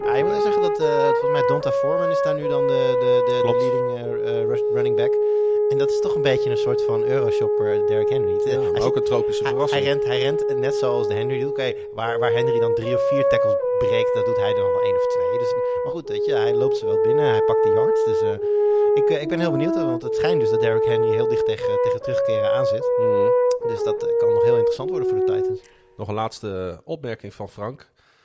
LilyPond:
\new Staff \with { instrumentName = "horn" } { \time 4/4 \tempo 4 = 75 gis'4 ais'8 b'8 cis''4 b'4~ | b'4 gis'2.~ | gis'1~ | gis'2. ais'4 |
cis''4 b'2. | gis'4 a'2 gis'4 | e'4 a'2 b'8 cis''8~ | cis''8 b'4 ais'16 gis'16 ais'4 fis'4 | }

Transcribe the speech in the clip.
Ah, je moet wel zeggen dat, eh, volgens mij Donta Foreman is daar nu dan de, de, de, leading eh, eh, running back. En dat is toch een beetje een soort van Euroshopper Derrick Henry. Ja, maar ook een tropische verrassing. hij, rent, hij rent net zoals de Henry doet. Oké, waar, waar Henry dan drie of vier tackles breekt, dat doet hij dan wel één of twee. Dus, maar goed, weet je, hij loopt ze wel binnen, hij pakt de yards. Dus ik, ik ben heel benieuwd, want het schijnt dus dat Derrick Henry heel dicht tegen, tegen terugkeren aan zit. Mhm. Dus dat kan nog heel interessant worden voor de Titans. Nog een laatste opmerking van Frank.